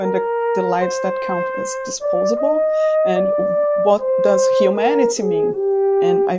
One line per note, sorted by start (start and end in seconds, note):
0.01 0.79 A#4
0.79 1.98 C5
2.00 2.37 D5
2.37 3.15 D#5
3.15 3.94 D5
3.98 4.74 C5
4.74 5.14 A#4
5.17 5.53 G#4
5.53 6.32 G4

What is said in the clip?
and the, the lives that count as disposable. And what does humanity mean? And I